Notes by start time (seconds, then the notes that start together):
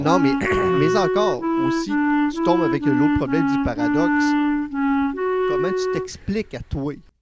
0.00 C#4
0.42 F#4
1.38 E4
1.85 D4
2.32 E4
2.78 D4
3.22 C#4
3.75 D4
4.69 C#4
5.13 F#4